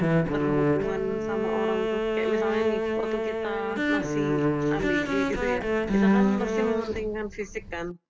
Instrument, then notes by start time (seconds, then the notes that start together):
cello
0.00 E3
0.28 D3
0.82 A3
3.76 D4
4.03 D3
4.82 D4
5.06 C#4
5.35 B3
5.62 A3
5.88 G3
6.38 A3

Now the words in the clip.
berhubungan sama orang tuh. Kayak misalnya nih waktu kita masih ABG gitu ya. Kita kan masih mementingkan fisik kan.